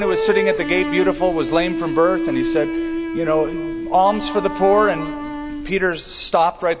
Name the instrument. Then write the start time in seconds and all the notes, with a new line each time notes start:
viola
0.00 A4
0.59 D4
1.17 E4
4.03 D4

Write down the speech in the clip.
who was sitting at the gate beautiful was lame from birth and he said, you know, alms for the poor. And Peter stopped right